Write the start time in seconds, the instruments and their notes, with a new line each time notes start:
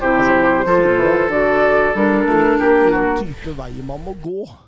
0.00 bassoon C3, clarinet E4, oboe G4, flute C5
0.65 bassoon F3, clarinet F4, oboe A4
0.96 bassoon E3
1.28 bassoon D3, clarinet F#4, flute D5
1.94 bassoon G3, clarinet D4, flute A#4
2.25 bassoon A3
2.58 bassoon A#3, oboe G4
2.91 oboe F#4